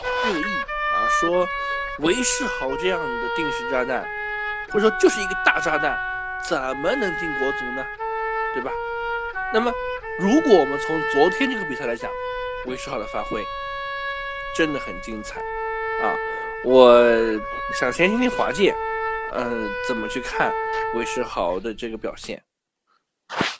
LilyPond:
\new Staff \with { instrumentName = "oboe" } { \time 4/4 \tempo 4 = 90 b'8 cis''8 d''4 cis''4 b'4 | ais'2 gis'4 fis'4~ | fis'2 gis'2 | a'4 ais'4 fis'8 b'8 a'4~ |
a'2 b'4 cis''4~ | cis''2. a'4~ | a'4 b'4 cis''4 b'4 | a'4 b'4. a'4. | }